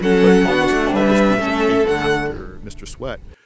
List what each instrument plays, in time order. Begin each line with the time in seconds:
0.00 cello F#3, viola C#4, violin A4 F#5
0.46 cello B3, viola D4, violin F#4
0.70 cello A3
0.92 cello G3, violin B4 E5
1.37 cello A3, viola C#4, violin A4
1.85 cello D3, viola A3, violin F#5